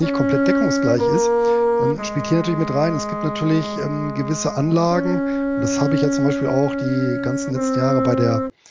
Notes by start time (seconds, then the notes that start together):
0.00 C#4
0.97 A#3
1.97 G#3
4.89 C#4
7.53 C4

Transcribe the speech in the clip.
nicht komplett deckungsgleich ist, ähm, spielt hier natürlich mit rein. Es gibt natürlich ähm, gewisse Anlagen, und das habe ich ja zum Beispiel auch die ganzen letzten Jahre bei der